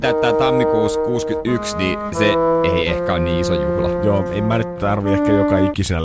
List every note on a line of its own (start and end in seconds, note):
0.01 1.44 D#3
1.45 2.12 G#3
2.12 2.83 E3
2.85 4.99 F3
5.03 5.74 D4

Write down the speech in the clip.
täyttää tammikuussa 61, niin se ei ehkä ole niin iso juhla. Joo, en mä nyt tarvi ehkä joka ikisenä